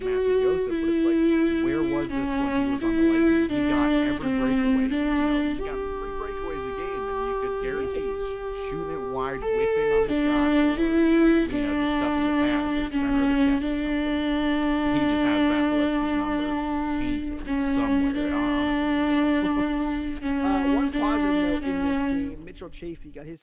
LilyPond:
\new Staff \with { instrumentName = "viola" } { \time 4/4 \tempo 4 = 86 fis'4 e'2 cis'4 | e'4 d'4 c'4 d'4 | g'1~ | g'4. a'4 d'4 e'8~ |
e'8 d'2 cis'4 d'8~ | d'1~ | d'4 cis'4 d'2~ | d'4 cis'4 d'4 cis'4 | }